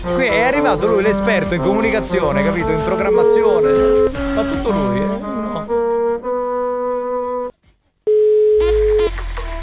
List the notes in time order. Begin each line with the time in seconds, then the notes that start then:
0.03 F3
0.27 E3
0.52 D3
0.76 F3
1.02 G3
1.55 C3
2.08 F3
2.30 G3
2.59 A3
3.12 A#3
3.61 C4
4.12 C#4
4.67 G3
5.21 G#3
5.67 A#3
6.22 B3